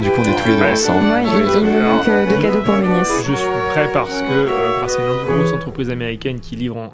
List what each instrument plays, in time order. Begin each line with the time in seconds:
0.00 double bass E4, saxophone G4, violin B4, oboe G5
0.22 double bass D4, saxophone F4
0.41 double bass C#4, saxophone E4, violin A4
0.63 double bass A3
0.82 saxophone D4, double bass D4, oboe F#5
1.00 violin D5
1.23 double bass A3, saxophone A4, violin C#5, oboe E5
1.43 saxophone G4, violin B4
1.61 double bass D4, saxophone F#4, violin A4, oboe F#5
1.83 double bass C#4, saxophone E4
2.04 double bass B3, saxophone D4, violin B4
2.21 double bass A3, saxophone C#4
2.42 double bass G#3, saxophone B3, oboe E5
2.63 double bass A#3, saxophone C#4, violin C#5
2.82 double bass B3, saxophone D4, violin F#4, oboe D5
3.05 saxophone E4, violin G#4
3.22 double bass F#3, saxophone F#4, violin A#4, oboe C#5
4.05 saxophone C#4, oboe F#5
4.25 double bass G#3, violin B4
4.43 double bass A#3, saxophone F#4, violin C#5, oboe E5
4.83 double bass B3, violin B4, oboe D#5
5.23 saxophone G#4, oboe C#5
5.29 double bass E3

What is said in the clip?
Du coup, on est tous les deux ouais. ensemble. Moi, il, a. me manque euh, de je- cadeaux pour mes nièces. Je suis prêt parce que, euh, grâce à une grosse entreprise américaine qui livre en